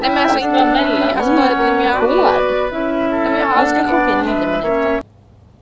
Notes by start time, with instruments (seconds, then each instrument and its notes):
0.00 bassoon C#4, clarinet E4, oboe E5, flute G5
0.38 clarinet D4, bassoon D4, oboe A4, flute F#5
0.76 bassoon C#4, oboe B4, flute E5
1.15 bassoon B3, clarinet C#4, oboe C#5, flute F#5
1.56 bassoon A#3
1.93 bassoon B3, clarinet F#4, oboe B4, flute D5
2.70 bassoon C#4, clarinet E4, flute E5
3.10 oboe A4
3.47 clarinet D4, bassoon D4, flute F#5
3.85 bassoon B3, oboe D5
4.23 bassoon G#3, oboe B4, flute E5
4.61 bassoon A#3, clarinet C#4, oboe C#5